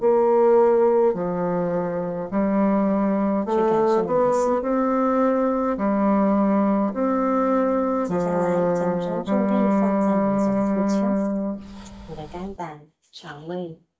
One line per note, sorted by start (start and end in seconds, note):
0.00 1.14 A#3
1.14 2.29 F3
2.31 3.45 G3
3.45 4.03 A3
4.06 4.62 B3
4.62 5.77 C4
5.77 6.92 G3
6.93 8.08 C4
8.08 9.24 F3
9.26 11.56 G3